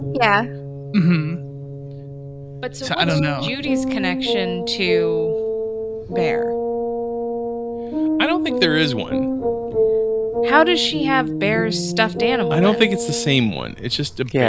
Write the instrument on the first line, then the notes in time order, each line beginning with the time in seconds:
tuba
0.00 C#3
3.03 C#4
3.66 C4
4.25 A#3
4.85 A3
6.11 A#3
7.91 D#4
8.48 B3
9.10 C4
9.42 A#3
9.72 A3
10.33 A#3
10.91 D#3
11.53 F3
12.16 A#3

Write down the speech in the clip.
Yeah. hmm But so, So, I what's don't know. Judy's connection to Bear? I don't think there is one. How does she have Bear's stuffed animal? I don't then? think it's the same one. It's just a Yeah.